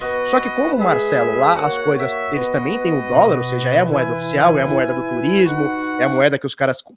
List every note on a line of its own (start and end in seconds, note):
0.00 0.77 B3
0.00 0.77 F#4
0.00 1.57 B4
0.00 0.76 D#5
0.77 1.55 G#3
0.77 1.54 G#4
0.77 1.56 E5
1.54 2.34 A#3
1.54 3.87 F#4
1.54 2.35 C#5
1.54 1.95 F#5
1.98 2.34 E5
2.34 3.11 B3
2.34 6.22 B4
2.34 3.90 D#5
3.11 3.88 B2
3.88 4.66 E3
3.88 5.44 E4
3.88 5.47 G#5
4.68 5.45 E4
5.44 6.22 D#4
5.44 6.22 F#4
5.44 6.22 F#5